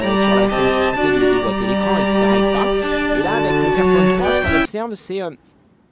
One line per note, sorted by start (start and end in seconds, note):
0.00 0.49 G3
0.00 0.95 G4
0.00 0.49 D5
0.00 0.47 A#5
0.49 0.95 C4
0.49 0.95 D#5
0.49 1.19 A5
0.95 1.41 D4
0.95 1.41 F#4
0.95 3.74 D5
1.20 2.81 A#5
1.41 2.82 G3
1.41 3.27 G4
2.81 3.25 D4
2.81 4.20 A5
3.25 3.72 D3
3.25 4.45 F#4
3.74 4.18 F#3
3.74 4.21 C#5
4.18 4.42 B3
4.18 4.43 D5
4.18 4.65 G5
4.43 4.65 C#4
4.43 4.65 E4
4.43 4.65 E5